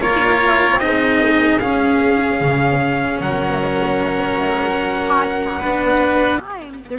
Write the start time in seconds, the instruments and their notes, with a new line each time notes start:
0.00 double bass A#3, cello F4, violin A#4, trumpet C#5
0.78 double bass C4, cello D#4, violin G#4, trumpet D#5
1.59 double bass C#4, cello C#4, trumpet F5
2.40 double bass C#3
3.20 double bass F#3, violin A#4, trumpet F#5
5.59 double bass B3, cello D4, violin B4